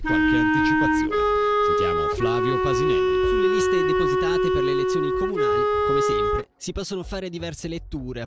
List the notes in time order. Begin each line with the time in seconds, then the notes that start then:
0.03 D#4
1.08 G#4
2.17 F#4
5.33 G#4